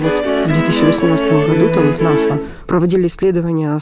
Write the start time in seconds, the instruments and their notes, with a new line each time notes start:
0.00 cello B3, viola D4, violin G#4 D5
0.24 cello A3, viola C#4, violin F#4
0.47 cello G#3, viola B3, violin E4 E5
0.75 violin D5
0.98 cello A3, viola C#4, violin C#5
1.23 violin A4
1.37 viola D4
1.48 cello E3, viola E4, violin B4
1.72 viola B3, violin G#4
1.97 cello A3, viola C#4, violin E4 A4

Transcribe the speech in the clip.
вот в 2018 году там в НАСА проводили исследования